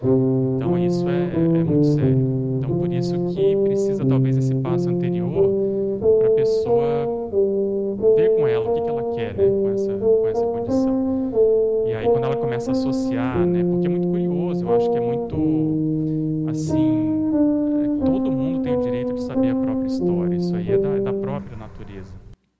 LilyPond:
\new Staff \with { instrumentName = "tuba" } { \time 4/4 \tempo 4 = 90 c4 f4 e8 d8 c4 | f4 g4 c4 f4 | g4 a4 ais4 g4 | a4 ais4 g4 a8 ais8 |
c'4 a4 ais4 c'4 | f2 ais4 dis4~ | dis4 dis'4 d'4 c'4 | b4 c'4 f4 g4 | }